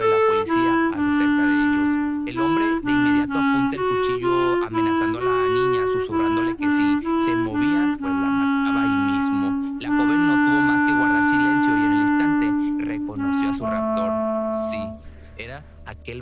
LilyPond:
\new Staff \with { instrumentName = "clarinet" } { \time 4/4 \tempo 4 = 128 a'4 e'4 d'2~ | d'4 e'4 d'4 cis'4 | fis'4 f'4 e'4 fis'4~ | fis'4 e'4 d'4 e'4 |
d'4 cis'2.~ | cis'4 d'2.~ | d'1 | cis'4 a2. | }